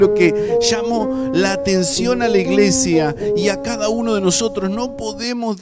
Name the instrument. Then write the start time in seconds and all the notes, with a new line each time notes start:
tuba
0.00 G#3
0.48 A#3
0.99 C4
1.46 C#4
1.96 F#3
2.20 A#3
2.44 C4
2.91 A#3
3.19 G#3
3.40 C#4